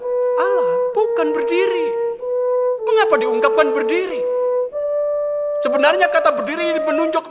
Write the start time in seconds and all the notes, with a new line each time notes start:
0.00 B4
0.93 A#4
2.18 B4
2.78 A4
4.08 B4
4.72 D5
6.57 D#5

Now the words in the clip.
Allah, bukan berdiri. Mengapa diungkapkan berdiri? Sebenarnya kata berdiri ini menunjuk